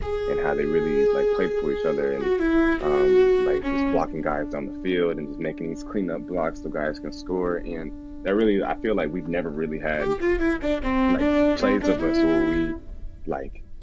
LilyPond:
\new Staff \with { instrumentName = "viola" } { \time 4/4 \tempo 4 = 150 gis'1~ | gis'4. fis'8 e'4 fis'4~ | fis'4 cis'4 d'2~ | d'1~ |
d'1~ | d'1~ | d'4 g'8 f'8 e'8 d'8 c'4 | d'4 c'8 d'8 e'2 | }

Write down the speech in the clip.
and how they really like played for each other and um, like just blocking guys down the field and just making these cleanup blocks so guys can score. And that really, I feel like we've never really had like plays of us where we like